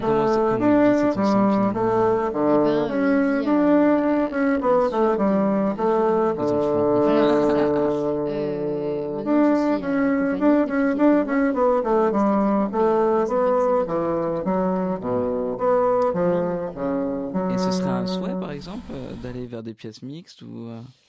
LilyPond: \new Staff \with { instrumentName = "bassoon" } { \time 4/4 \tempo 4 = 104 a4 d'4 g4 a4 | d4 cis'4 d'4. cis'8 | b8 a8 g4 a4 d4~ | d1 |
d'4 cis'4 d'8 cis'8 d'8 cis'8 | b8 a8 g4 a4 b4 | e4 fis4 b,4 b4 | f4 cis4 fis2 | }